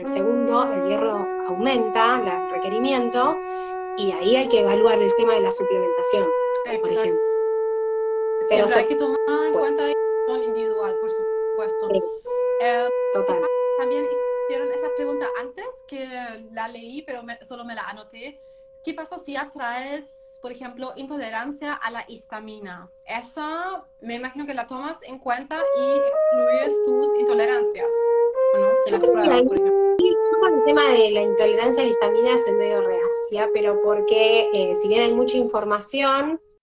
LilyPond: \new Staff \with { instrumentName = "horn" } { \time 4/4 \tempo 4 = 54 cis'4 fis'2. | ais'4 b'4 a'2~ | a'2. b'4~ | b'2 c''2~ |
c''1~ | c''2. cis''8 dis''8 | gis'4 ais'8 c''8 f'8 g'8 a'4 | ais'2 gis'2 | }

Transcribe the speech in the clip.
el segundo el hierro aumenta, el requerimiento, y ahí hay que evaluar el tema de la suplementación, por ejemplo. Pero hay que tomar en cuenta la individual, por supuesto. Eh, total. También hicieron esa pregunta antes, que la leí, pero solo me la anoté ¿Qué pasa si atraes, por ejemplo, intolerancia a la histamina? Esa, me imagino que la tomas en cuenta y excluyes tus intolerancias, ¿no? De las pruebas, por ejemplo. Yo con el tema de la intolerancia a la histamina soy medio reacia, pero porque eh, si bien hay mucha información,